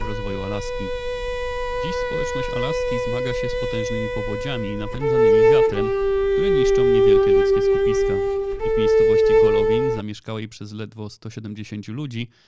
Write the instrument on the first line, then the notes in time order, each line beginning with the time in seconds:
viola
0.00 B4
5.00 A4
5.73 G4
8.59 A4